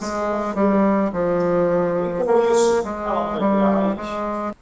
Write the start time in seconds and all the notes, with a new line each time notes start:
0.01 G#3
0.55 G3
1.12 F3
2.26 A#3
2.84 G#3
3.39 G3
3.96 G#3